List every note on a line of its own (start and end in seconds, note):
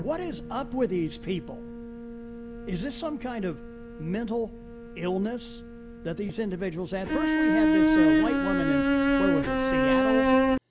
0.00 7.06 A#3
7.08 8.25 D#4
8.25 9.43 C#4
9.45 10.58 C4